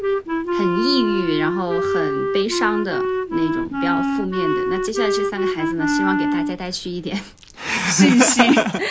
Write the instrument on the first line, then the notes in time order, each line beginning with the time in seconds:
clarinet
0.00 G4
0.25 E4
0.44 F4
1.66 G4
2.47 F4
2.86 F#4
3.27 E4
3.69 C#4
4.28 F#4
4.92 G4
5.33 F#4
5.55 E4
5.75 D4